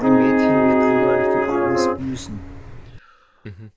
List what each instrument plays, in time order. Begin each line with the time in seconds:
0.00 tuba C4, trombone D#4, horn D#4, trumpet G#4
0.51 horn F#4
0.98 tuba C#4
1.48 trombone C#4, horn F4
1.72 trombone C4